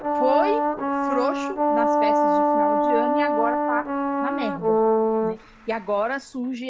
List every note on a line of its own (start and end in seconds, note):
0.00 0.77 D4
0.79 1.55 C#4
1.55 3.84 D4
3.84 4.59 C#4
4.59 5.36 A3